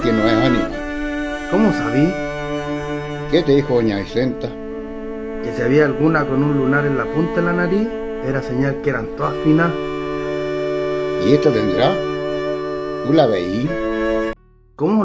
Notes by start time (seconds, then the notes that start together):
0.00 C#4 E4 A4 E5
0.70 D4 F#5
2.05 D3
4.08 A3 C#4 E5
9.21 D3 F#4 D5
13.64 A3 E4 C#5